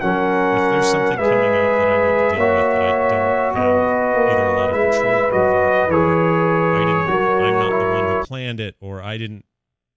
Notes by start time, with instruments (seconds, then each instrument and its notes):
0.00 tuba F#3, trombone C#4, horn A#4, trumpet F#5
1.17 tuba G#3, trombone G#4, horn B4, trumpet E5
2.36 tuba A#3, trombone F#4, horn C#5
3.54 tuba B3, horn B4, trumpet D#5
4.14 tuba A#3
4.71 tuba G#3, trombone E4, trumpet E5
5.30 tuba F#3, trombone F#4, trumpet D#5
5.87 tuba E3, trombone G#4, trumpet C#5
7.06 tuba F#3, trombone F#4, horn A#4
7.69 trombone E4